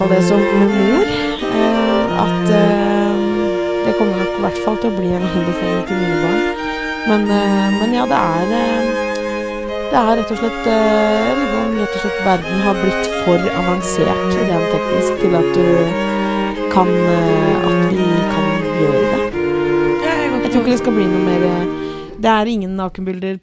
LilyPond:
<<
  \new Staff \with { instrumentName = "violin" } { \time 4/4 \tempo 4 = 87 c''4 f''4 dis''8 d''8 dis''4 | d''2.~ d''8 dis''8~ | dis''8 f''4 g''4 ais''4 gis''8~ | gis''2 dis''4 f''4~ |
f''4 fis''4 gis''8 fis''8 f''4 | dis''2 cis''2 | c''4 cis''4 dis''8 cis''8 c''4 | ais'2 g'2 | }
  \new Staff \with { instrumentName = "violin" } { \time 4/4 a'2 g'8 ais'4 a'8 | ais'1 | a'8 ais'2. c''8~ | c''2. cis''4~ |
cis''2 dis''4. cis''8~ | cis''4 c''4 gis'4 ais'4 | gis'2 ais'4 gis'4 | f'2 dis'2 | }
  \new Staff \with { instrumentName = "viola" } { \time 4/4 f'4 c'8 d'8 dis'8 g'8 f'4~ | f'2.~ f'8 dis'8~ | dis'8 f'4 dis'2~ dis'8~ | dis'2 gis'2~ |
gis'4 ais'4 gis'4. ais'16 b'16 | ais'4 gis'8 fis'8 f'4 dis'4~ | dis'4 f'4 dis'2 | f'4 d'4 ais2 | }
  \new Staff \with { instrumentName = "cello" } { \time 4/4 f8 g8 a8 ais8 c'4 f4 | ais2.~ ais8 c'8~ | c'8 d'4 dis'4 g4 gis8~ | gis2. cis'4 |
c'4 ais4 c'4 cis'4 | fis4 gis4 cis4 g4 | gis4 g8 f8 g4 gis4 | d4 ais,4 dis2 | }
>>